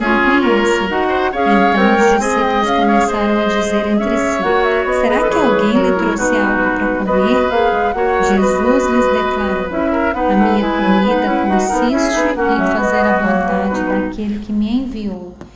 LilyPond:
<<
  \new Staff \with { instrumentName = "flute" } { \time 4/4 \tempo 4 = 136 cis''2 fis''4 f''4 | g''4 gis''8 g''8 f''4 dis''4~ | dis''4 e''4 fis''8 e''8 dis''4 | cis''2 b'2 |
dis''4 f''4 fis''4 dis''4~ | dis''2 e''4 fis''4 | gis''4 fis''2 e''4 | fis''8 e''8 dis''4 cis''8 b'4. | }
  \new Staff \with { instrumentName = "oboe" } { \time 4/4 gis'4 ais'4. c''8 cis''4~ | cis''4 dis''4. cis''8 c''4~ | c''4 cis''2~ cis''8 b'8~ | b'4 ais'4 fis'2 |
b'2 cis''4 b'4~ | b'2~ b'8 ais'8 b'4~ | b'2~ b'8 ais'8 gis'4 | fis'1 | }
  \new Staff \with { instrumentName = "clarinet" } { \time 4/4 f'2 fis'4 gis'4 | ais'4 gis'2.~ | gis'2 fis'4. gis'16 a'16 | gis'4 fis'8 e'8 dis'2 |
fis'4 gis'4 fis'2~ | fis'2 e'4 dis'4 | e'4 dis'8 e'8 fis'8 dis'8 e'8 dis'8 | cis'4 b4 ais4 dis'4 | }
  \new Staff \with { instrumentName = "bassoon" } { \time 4/4 cis'4 ais4 dis'4 cis'4 | c'8 ais8 c'4 cis'4 gis4~ | gis4 cis'4 ais4 b4 | e4 fis4 b,2 |
b4 ais8 gis8 ais4 b4~ | b2 cis'4 b8 a8 | gis8 fis8 b8 cis'8 dis'8 b8 cis'8 b8 | ais8 fis8 b4 fis4 b,4 | }
>>